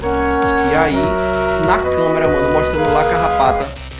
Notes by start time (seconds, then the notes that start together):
0.00 A#3 C#4 C#5 F#5
0.90 F#3 F#4 A#4 E5
1.82 B3 B4 D#5
2.73 A#3 G#4 F5
3.20 G#3